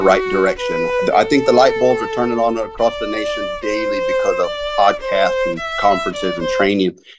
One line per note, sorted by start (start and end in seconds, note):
0.00 0.56 F#4
0.56 1.10 B4
1.10 2.77 A4
2.79 3.61 D5
3.61 4.43 C5
4.43 4.99 D5
5.00 5.56 C5
5.56 6.12 E5
6.12 6.39 D5
6.39 6.67 C5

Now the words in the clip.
right direction. I think the light bulbs are turning on across the nation daily because of podcasts and conferences and training,